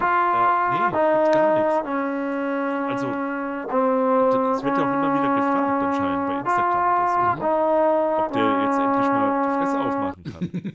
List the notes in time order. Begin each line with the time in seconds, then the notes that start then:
0.00 F4
0.92 D#4
1.83 C#4
3.70 C4
4.62 C#4
6.44 F4
7.41 D#4
8.30 C#4